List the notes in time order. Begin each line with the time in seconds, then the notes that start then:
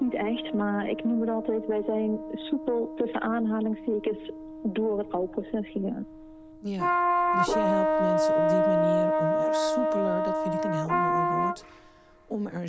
0.00 D#4
6.79 F4
7.50 D#4
10.88 F4